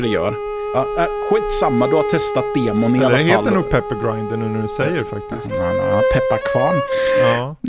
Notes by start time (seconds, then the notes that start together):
0.01 G#4
5.49 C5
6.41 C#5
6.88 C5